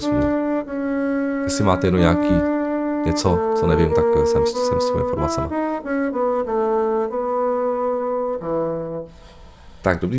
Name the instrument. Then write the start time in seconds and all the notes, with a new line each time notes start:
bassoon
0.00 D4
0.65 C#4
1.95 D4
3.23 A3
3.88 A#3
4.52 B3
5.15 E4
5.49 D#4
5.84 C#4
6.12 B3
6.45 A3
7.09 B3
8.40 E3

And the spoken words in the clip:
smůlu. Jestli máte jenom nějaký něco, co nevím, tak jsem, jsem s těmi informacemi. Tak, dobrý